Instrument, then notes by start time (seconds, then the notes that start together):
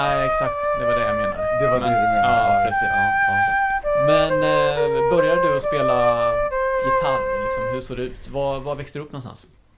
flute
0.00 D#5
0.45 D5
1.35 D#5
1.81 F5
2.70 G5
3.82 D5
4.28 C5
4.74 A#4
5.16 C5
5.62 D5
6.50 C5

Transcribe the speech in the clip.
Nej, exakt. Det var det jag menade. Det var Men- det du menade? Ja, precis. Ja, ja. Men eh, började du att spela gitarr? Liksom, hur såg det ut? Var, var växte du upp någonstans?